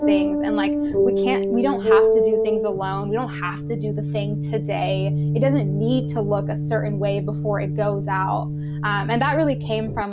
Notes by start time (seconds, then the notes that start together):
0.00 D4
0.93 G3
1.83 A3
2.73 D3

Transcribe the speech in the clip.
things. And like we can't we don't have to do things alone. We don't have to do the thing today. It doesn't need to look a certain way before it goes out. Um, and that really came from